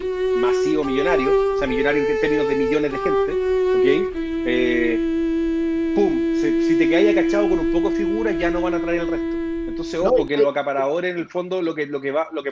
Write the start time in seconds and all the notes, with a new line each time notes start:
0.00 F#4
0.83 G4
1.66 A4
2.90 G4
3.29 F#4
4.14 E4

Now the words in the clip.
masivo millonario, o sea, millonario en términos de millones de gente, ¿ok? Eh, pum, si te caes cachado con un poco de figuras, ya no van a traer el resto. Entonces, ojo, que lo acaparador en el fondo lo que, lo que, va, lo que